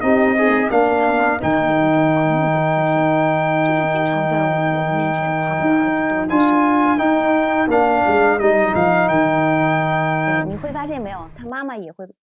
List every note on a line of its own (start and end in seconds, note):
0.00 0.70 C4
0.00 0.36 D#4
0.00 0.38 G4
0.00 0.70 D#5
0.37 0.73 D#4
0.37 0.70 G#4
0.70 1.40 A#3
0.70 1.40 D4
0.70 10.50 A#4
0.70 1.40 F5
1.40 5.60 D#3
1.40 6.28 D#4
1.40 6.29 G5
5.60 6.30 D#4
6.29 6.98 D4
6.29 6.97 F4
6.29 6.98 G#5
6.97 7.67 D#4
6.97 7.68 G5
7.67 8.02 A#3
7.67 8.40 D4
7.67 8.39 F5
8.06 8.39 G#3
8.39 8.74 G3
8.39 10.49 D#4
8.39 8.74 D#5
8.74 9.08 F3
8.74 9.08 F5
9.08 10.48 D#3
9.08 10.48 G5